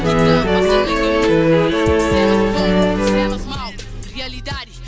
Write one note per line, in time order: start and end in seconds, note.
0.00 0.42 E3
0.00 0.44 B3
0.00 0.43 G#4
0.00 0.46 E5
0.42 0.63 F#3
0.42 0.84 F#4
0.42 0.64 A4
0.42 0.87 D5
0.63 0.84 G#3
0.63 0.86 B4
0.84 1.28 A3
0.84 2.52 E4
0.84 1.06 C#5
0.84 1.28 C#5
1.06 1.48 A4
1.28 1.70 E3
1.28 1.69 B4
1.51 1.72 G#4
1.69 2.11 A3
1.69 3.16 A4
1.69 2.53 C#5
2.11 2.53 G3
2.53 2.95 F#3
2.53 3.37 D4
2.53 2.95 D5
2.95 3.37 G3
2.95 3.38 B4
3.16 3.37 G4